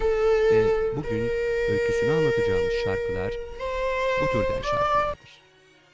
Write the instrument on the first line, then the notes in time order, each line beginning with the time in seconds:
viola
0.00 A4
1.03 A#4
3.59 C5
4.62 D5